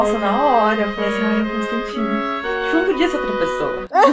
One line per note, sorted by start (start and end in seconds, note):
0.00 0.95 G#3
0.00 0.97 G#4
0.00 0.96 C5
0.00 1.93 D#5
0.95 1.43 G3
0.95 1.45 A#4
0.95 1.42 C#5
1.42 1.92 G#3
1.42 2.42 G#4
1.42 1.91 C5
1.92 2.40 C#4
1.92 2.91 C#5
1.92 2.43 E5
2.42 2.90 A#3
2.42 3.87 F#4
2.42 2.90 F#5
2.90 3.87 B3
2.90 3.87 B4
2.90 3.87 D#5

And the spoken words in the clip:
Nossa, assim. na hora, eu falei assim, ai, é o Constantinho. Tipo, não podia ser outra pessoa.